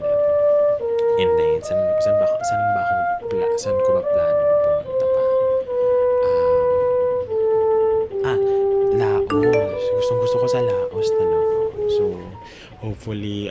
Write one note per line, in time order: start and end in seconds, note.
0.00 0.80 D5
0.80 1.61 A#4
1.62 2.40 D#5
2.40 3.21 F5
3.21 3.62 A#4
3.63 4.02 C5
4.02 4.84 D5
4.85 5.66 C5
5.66 7.27 B4
7.27 8.08 A4
8.10 9.29 G4
9.29 9.70 A4
9.72 10.92 B4
10.92 11.73 A4
11.74 12.14 G#4